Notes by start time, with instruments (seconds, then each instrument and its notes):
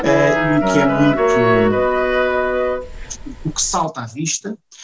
0.00 bassoon E3, clarinet E4, oboe G#4, flute E5
0.31 clarinet D#4
0.61 bassoon F#3, clarinet C#4, oboe A#4
0.88 bassoon G#3, oboe B4
1.13 bassoon A#3, clarinet F#4, oboe C#5
1.68 bassoon B3, oboe B4, flute D#5